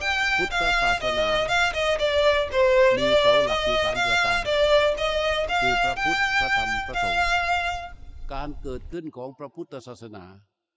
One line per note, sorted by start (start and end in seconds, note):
0.00 0.50 G5
0.50 1.00 F5
1.00 1.48 D#5
1.48 1.72 F5
1.73 1.98 D#5
1.99 2.48 D5
2.51 2.97 C5
2.97 3.47 D5
3.47 3.94 D#5
3.94 4.44 F5
4.45 4.94 D5
4.97 5.47 D#5
5.48 5.95 F5
5.95 6.93 G5
6.93 7.92 F5